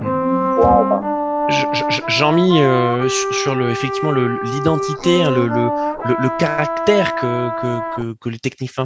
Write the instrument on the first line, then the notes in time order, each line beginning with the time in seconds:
trombone
0.00 C4
1.00 D4
2.00 E4
2.49 F4
2.99 G4
5.01 C4
5.47 D4
6.00 E4